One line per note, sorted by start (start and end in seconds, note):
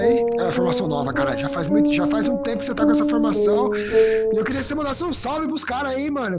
0.00 0.54 A#3
0.54 1.10 B3
1.14 1.68 C#4
1.68 2.22 D4
2.22 2.77 C#4
2.78 3.32 D4
3.32 3.88 G#3
3.91 4.46 A3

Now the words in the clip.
aí. É, formação nova, caralho. Já faz, muito, já faz um tempo que você tá com essa formação. E eu queria que você mandasse um salve pros caras aí, mano.